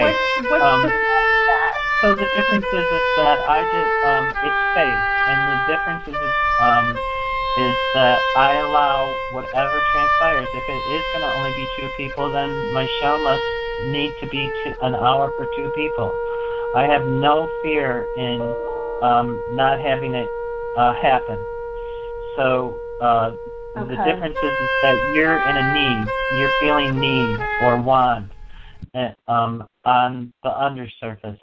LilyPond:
\new Staff \with { instrumentName = "oboe" } { \time 4/4 \tempo 4 = 69 c''8 b'8 a'4 d''8 c''8 b'4 | a'4 g'2 d''4 | c''2. d''4 | c''2 ais'2~ |
ais'8 a'8 ais'2.~ | ais'1~ | ais'1 | c''4 g'4 c''4 ais'8 gis'8 | }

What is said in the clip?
what's what's Um, the thought of that? So the difference is, is that I just um it's faith, and the difference is, is um is that I allow whatever transpires. If it is going to only be two people, then my show must need to be t- an hour for two people. I have no fear in um not having it uh happen. So uh the difference is, is that you're in a need, you're feeling need or want uh, um, on the undersurface.